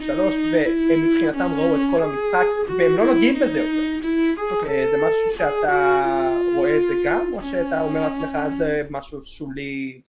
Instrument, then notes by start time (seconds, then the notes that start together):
viola
0.00 D#4
0.64 E4
1.32 C#4
1.99 G#4
2.68 F#4
3.00 E4
3.33 D#4
4.03 E4
4.36 G#4
4.66 A4
5.38 G#4
5.68 F#4
6.02 F4
7.41 C#4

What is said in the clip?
שלוש, והם מבחינתם ראו את כל המשחק, והם לא נוגעים בזה יותר. Okay. אוקיי. Uh, זה משהו שאתה רואה את זה גם, או שאתה אומר לעצמך זה משהו שולי,